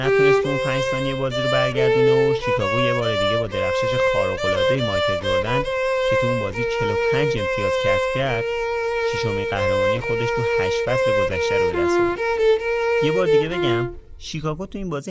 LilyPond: \new Staff \with { instrumentName = "violin" } { \time 4/4 \tempo 4 = 138 g'4 c''2 d''4 | a'4. b'8 cis''4 d''4 | c''2 d''8 c''8 d''4 | c''8 b'8 c''2 ais'4~ |
ais'4 c''2 ais'4~ | ais'2 c''4 ais'4~ | ais'4 c''4 ais'4 f'4 | ais'8 a'8 ais'4. a'8 f'4 | }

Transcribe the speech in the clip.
نتونست اون 5 ثانیه بازی رو برگردونه و شیکاگو یه بار دیگه با درخشش خارق‌العاده مایکل جردن که تو اون بازی 45 امتیاز کسب کرد، ششمین قهرمانی خودش تو 8 فصل گذشته رو به دست آورد. یه بار دیگه بگم شیکاگو تو این بازی